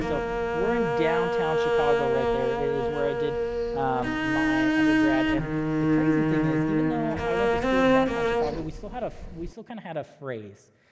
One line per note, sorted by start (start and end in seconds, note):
0.00 4.03 A#3
4.03 5.37 D#4
5.38 7.17 D#3
7.18 7.62 A#3
7.62 8.07 C4
8.07 8.52 A#3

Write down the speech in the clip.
So we're in downtown Chicago right there, is where I did um, my undergrad. And the crazy thing is, even though I went to school in downtown Chicago, we still had a, we still kind of had a phrase